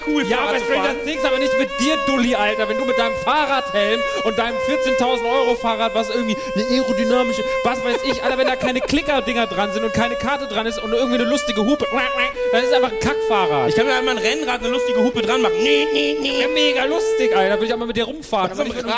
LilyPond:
\new Staff \with { instrumentName = "violin" } { \time 4/4 \tempo 4 = 107 ais'2 c''4 cis''4 | c''2 cis''2 | c''4 ais'4 c''2~ | c''1 |
cis''2. d''4~ | d''4 cis''4 b'4 a'4~ | a'2 b'4 a'4~ | a'4 b'4 a'2 | }